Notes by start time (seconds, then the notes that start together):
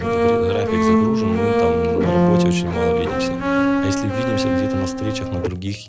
0.00 A#3
0.67 A3
1.34 A#3
2.04 F3
2.72 A#3
3.09 C4
3.40 C#4
4.08 C4